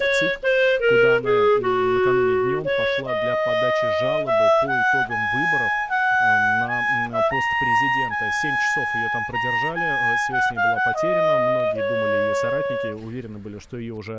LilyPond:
\new Staff \with { instrumentName = "clarinet" } { \time 4/4 \tempo 4 = 148 cis''4 c''4 ais'4 gis'4 | fis'2~ fis'8 cis''4 dis''8~ | dis''2~ dis''8 e''4 fis''8~ | fis''8 gis''2 fis''4.~ |
fis''8 gis''4 e''8 ais''2 | gis''2. ais''4 | gis''4. fis''8 f''8 fis''8 dis''4~ | dis''4 cis''2. | }